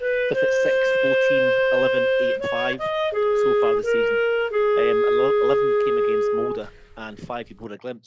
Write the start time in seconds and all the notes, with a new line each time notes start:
0.00 B4
0.33 C5
2.39 C#5
2.78 D#5
3.12 G#4
3.82 A#4
4.50 G#4